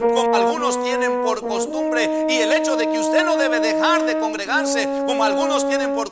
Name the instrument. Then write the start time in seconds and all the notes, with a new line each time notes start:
horn
0.00 A#3
0.55 B3
1.41 A#3
1.66 D#4
4.45 C#4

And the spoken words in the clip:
como algunos tienen por costumbre. Y el hecho de que usted no debe dejar de congregarse como algunos tienen por